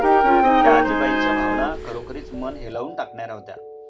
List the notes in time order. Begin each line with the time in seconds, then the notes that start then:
0.00 D#4 G4 A#4 G5
0.23 C#4 F4
0.41 C4 D#4 D#5
0.63 A#3 C#5
0.83 G#3 C5 G#5